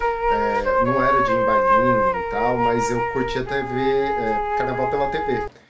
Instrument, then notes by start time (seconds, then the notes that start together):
flute
0.00 A#4
0.64 C5
0.85 C#5
1.28 C5
2.13 A#4
3.45 G#4